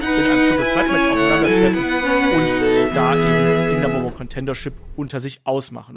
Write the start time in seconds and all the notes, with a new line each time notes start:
0.00 D#4 B4 F#5
0.57 E4 G#5
0.86 C#4 C#5
1.13 A3 F#5
1.44 F#3 A4 G#5
1.64 A5
1.73 B3 B4 F#5
2.03 C#4
2.31 B2 D#4
2.59 A4
2.75 E5
2.90 E3 B3 G#4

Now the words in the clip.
in einem Triple Threat-Match aufeinandertreffen und da eben die Number One Contendership unter sich ausmachen.